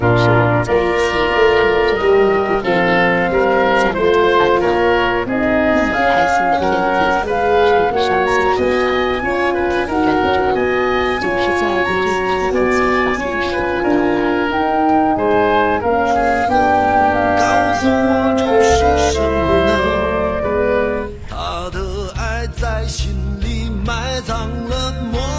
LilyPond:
<<
  \new Staff \with { instrumentName = "flute" } { \time 4/4 \tempo 4 = 91 ais'4 d''2 dis''4 | f''2 c''4 cis''4 | dis''4 f''4 fis''4 f''4 | fis''8 ais''8 gis''2 fis''4 |
gis''2 ais''4 gis''4~ | gis''2 g''4 gis''4 | f''4 g''4 f''4 e''4 | f''4 e''4 d''2 | }
  \new Staff \with { instrumentName = "oboe" } { \time 4/4 f'4 ais'2. | a'4 ais'4 c''4 ais'4 | gis'2 ais'4 b'4 | cis''4 dis''4 cis''8 b'8 ais'4 |
dis''4 cis''2 d''4 | cis''8 b'8 ais'2 c''4 | ais'8 gis'8 g'2. | a'8 b'8 c''2 b'4 | }
  \new Staff \with { instrumentName = "horn" } { \time 4/4 d'4 f'2 g'4 | c'2 f'2 | dis'4 cis'2 gis'4 | fis'2 f'4 fis'4~ |
fis'4 f'4 fis'2 | f'2 dis'2 | cis'4 d'2 c'4~ | c'8 d'8 e'4 a4 b4 | }
  \new Staff \with { instrumentName = "tuba" } { \time 4/4 ais,4 ais4 a4 g4 | f4 g4 a4 ais4 | c'4 cis'4 fis4 gis4 | ais4 b4 cis'4 dis'8 cis'8 |
b4 cis'4 fis4 b4 | cis'4 d'4 dis'4 gis4 | ais4 b2 c'4 | a4. g8 fis4 gis4 | }
>>